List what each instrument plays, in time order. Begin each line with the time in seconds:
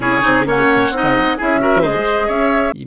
0.00 bassoon C#4, clarinet E4, oboe G#4, flute C#5
0.21 bassoon C4, clarinet D#4
0.45 bassoon A#3, clarinet C#4, oboe C#5, flute F#5
0.90 bassoon C4, clarinet D#4
0.96 oboe D#5
1.37 bassoon C#4, clarinet E4, oboe G#4, flute E5
1.59 clarinet F#4, oboe A#4
1.81 bassoon G#3, clarinet G#4, oboe C5, flute D#5
2.27 bassoon C#4, oboe C#5, flute E5